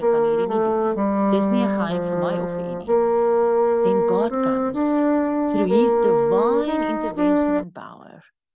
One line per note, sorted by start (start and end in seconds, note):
0.00 0.47 A#3
0.47 0.95 A3
0.95 1.88 G3
1.88 2.83 F3
2.87 4.29 A#3
4.29 4.73 C4
4.73 5.68 D4
5.68 6.63 A#3
6.66 7.13 D#4
7.16 7.64 D4